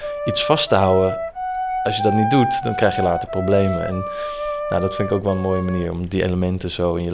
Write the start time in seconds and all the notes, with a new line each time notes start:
0.00 D5
0.66 E5
1.32 F#5
1.98 G5
2.60 F#5
3.26 E5
3.90 D5
5.25 C#5